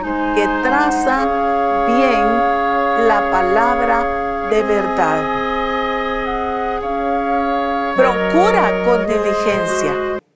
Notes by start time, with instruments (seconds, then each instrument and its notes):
0.00 bassoon G#3, clarinet D#4, oboe C5, flute G#5
0.60 flute F#5
1.15 bassoon C#4, clarinet G#4, oboe C#5, flute F5
4.54 bassoon C4, oboe D#5, flute G#5
6.24 flute F#5
6.81 bassoon C#4, oboe C#5, flute F5
7.93 bassoon F#3, clarinet A#4, flute D#5
9.06 bassoon G#3, clarinet G#4, oboe C5
9.65 clarinet F#4